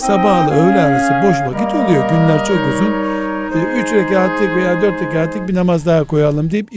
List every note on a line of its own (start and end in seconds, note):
0.00 0.49 C4
0.00 0.49 D#4
0.00 0.49 D#5
0.00 0.50 G5
0.49 1.49 C#4
0.49 1.49 G#4
0.49 1.50 F5
1.50 3.48 G3
1.50 2.49 A#3
1.50 3.52 A#4
1.50 2.49 D#5
2.49 5.49 D#4
2.49 3.49 C#5
3.48 5.48 G#3
3.48 5.52 G#4
3.48 5.49 C5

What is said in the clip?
sabahla öğle arası boş vakit oluyor. Günler çok uzun. 3 rekatlik veya 4 rekatlik bir namaz daha koyalım deyip